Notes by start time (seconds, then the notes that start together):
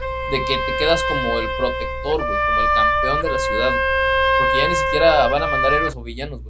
0.00 C5
2.18 D5
3.24 C5
5.36 D5